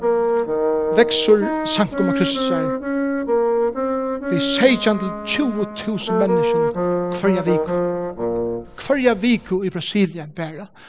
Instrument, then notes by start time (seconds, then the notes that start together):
bassoon
0.00 A#3
0.45 D#3
1.39 D#4
1.91 C#4
2.33 C4
2.80 C#4
3.26 A#3
3.74 C4
4.20 C#4
4.65 G#3
6.05 A3
6.26 A#3
6.74 F3
7.23 F#3
7.45 D#3
7.66 F3
8.16 A#2